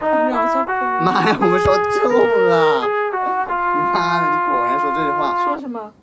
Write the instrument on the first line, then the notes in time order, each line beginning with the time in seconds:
trombone
0.01 D#4
0.33 E4
0.67 F#4
1.41 G#4
2.10 A#4
2.81 G#4
3.12 F#4
3.49 F4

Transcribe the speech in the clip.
我们俩好像疯子。妈呀，我们说中了！你妈的，你果然说这句话，说什么？